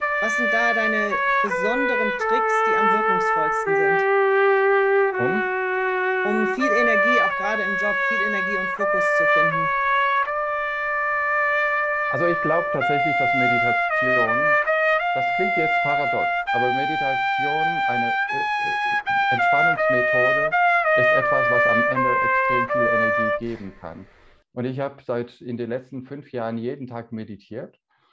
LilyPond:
\new Staff \with { instrumentName = "trumpet" } { \time 4/4 \tempo 4 = 82 d''4. cis''8 b'4 a'4~ | a'4 g'2 fis'4~ | fis'4 d''4 cis''2 | d''4 cis''4 d''2~ |
d''4. f''4. dis''8 d''8 | dis''8 f''2 g''4.~ | g''4 gis''4 g''8 f''8 dis''4 | f''8 dis''8 d''4 c''4 d''4 | }